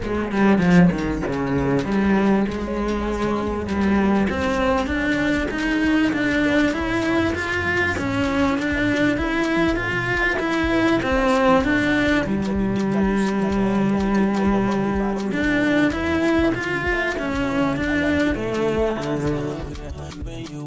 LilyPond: \new Staff \with { instrumentName = "cello" } { \time 4/4 \tempo 4 = 98 gis8 g8 f8 dis8 cis4 g4 | gis2 g4 c'4 | d'4 dis'4 d'4 e'4 | f'4 cis'4 d'4 e'4 |
f'4 e'4 c'4 d'4 | g1~ | g4 d'4 e'4 f'4 | cis'4 d'4 a4 d4 | }